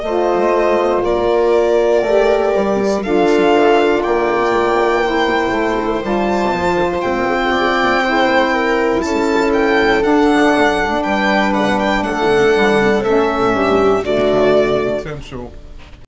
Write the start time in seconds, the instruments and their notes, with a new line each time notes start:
0.00 bassoon A3, saxophone F4, viola C5, violin D#5
1.03 bassoon A#3, viola A#4, violin D5
2.02 bassoon A3, saxophone G4
2.55 bassoon G3
3.02 bassoon D4, saxophone F4, viola A4, violin F5
4.03 bassoon A#3, viola D5, violin G5
5.03 saxophone E4, viola C5
5.50 bassoon A3
6.02 bassoon G3, saxophone F4, violin A5
6.52 bassoon F3
7.01 bassoon C4, violin G5
7.51 viola D5
8.03 saxophone E4, viola C5
8.53 viola A#4
9.00 bassoon C#4, viola A4, violin A5
9.53 violin G5
10.00 saxophone D4, bassoon D4, violin F#5
11.02 bassoon G3, viola B4, violin G5
11.54 violin F#5
11.79 violin G5
12.03 bassoon A3, viola A4, violin F#5
12.55 bassoon G3
13.03 bassoon A3, saxophone C#4, violin E5
13.52 bassoon G2, viola G4
14.01 bassoon D3, saxophone A3, viola F#4, violin D5